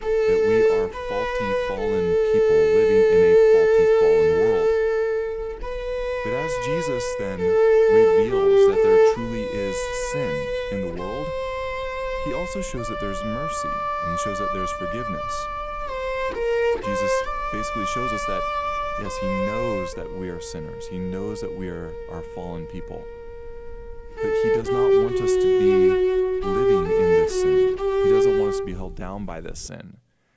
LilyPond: \new Staff \with { instrumentName = "viola" } { \time 4/4 \tempo 4 = 67 a'4 b'4 a'2~ | a'2~ a'16 b'4.~ b'16~ | b'16 a'4 g'8 a'8 b'4.~ b'16~ | b'16 c''2 d''4.~ d''16~ |
d''4.~ d''16 c''8 ais'8 c''8 d''8.~ | d''4~ d''16 c''4 ais'4.~ ais'16~ | ais'2. a'8 g'8 | fis'4. g'8 a'8 fis'8 g'4 | }